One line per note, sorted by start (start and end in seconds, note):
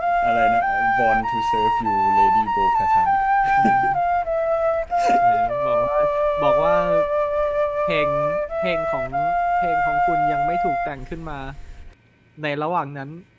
0.00 0.61 F5
0.61 1.21 G5
1.22 1.82 A#5
1.83 2.44 A5
2.45 2.75 A#5
2.75 3.05 A5
3.05 3.94 G5
3.94 4.24 F5
4.24 4.85 E5
4.90 5.48 F5
5.48 8.48 D5
8.48 9.08 E5
9.11 10.93 F5